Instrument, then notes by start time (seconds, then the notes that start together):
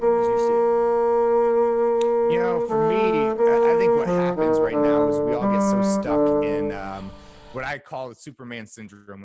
bassoon
0.00 A#3
2.68 A3
3.37 A#3
4.04 F3
4.35 D#3
4.70 D3
5.39 G3
6.04 D3